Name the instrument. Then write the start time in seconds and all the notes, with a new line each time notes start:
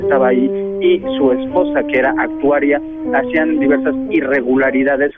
tuba
0.00 G3
1.02 C4
1.50 D4
2.04 D#4
3.05 B3
3.55 C4
4.06 G#3
4.56 C#4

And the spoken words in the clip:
estaba ahí, y su esposa, que era actuaria, hacían diversas irregularidades